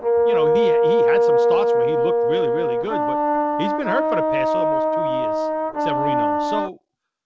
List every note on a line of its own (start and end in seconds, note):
0.00 2.86 A#3
2.89 3.83 D4
3.83 5.73 D#4
5.73 6.68 D4